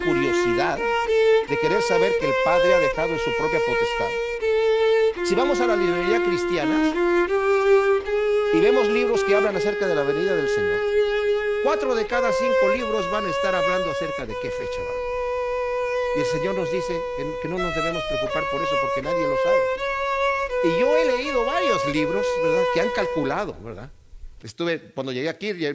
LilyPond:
\new Staff \with { instrumentName = "violin" } { \time 4/4 \tempo 4 = 82 f'4 ais'8 a'8 ais'4 c''4 | ais'2 a'4 f'4~ | f'4 dis'8 f'8 g'4 gis'4~ | gis'8 g'8 gis'2.~ |
gis'8 c''4 cis''2 b'8~ | b'1 | e''8 dis''8 cis''4 c''4 cis''4 | b'4 cis''4 b'2 | }